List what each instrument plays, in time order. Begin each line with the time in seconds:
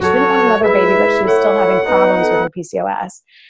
0.00 tuba F#3, trombone F#4, horn A4, trumpet C#5
0.60 tuba G#3, trombone E4, horn B4, trumpet E5
1.24 tuba A3, horn C#5, trumpet F#5
1.85 tuba B3, trombone D#4, horn B4
2.19 horn A4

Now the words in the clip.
She didn't want another baby, but she was still having problems with her PCOS.